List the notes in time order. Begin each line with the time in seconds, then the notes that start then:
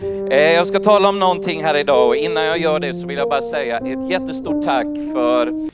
0.00 G3
1.91 A3
2.53 F3
3.16 A#3
3.80 C4
4.46 D4
5.06 D#4